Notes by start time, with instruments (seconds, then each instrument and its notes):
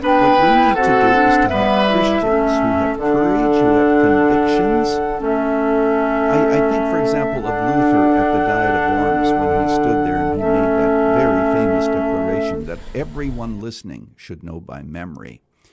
0.00 bassoon B3, clarinet D4, oboe B4, flute G5
0.38 clarinet E4
0.74 bassoon C4, clarinet F#4, oboe A4, flute F#5
1.12 clarinet D4
1.48 bassoon G3, clarinet B3, oboe B4, flute E5
1.88 clarinet E4
2.20 bassoon A3, clarinet C#4, oboe A4
2.97 bassoon D3, clarinet D4, flute F#5
5.18 bassoon A3, clarinet C#4, flute E5
7.39 bassoon D4, clarinet D4, flute F#5
8.92 bassoon D3
10.36 bassoon A3, clarinet C#4, flute E5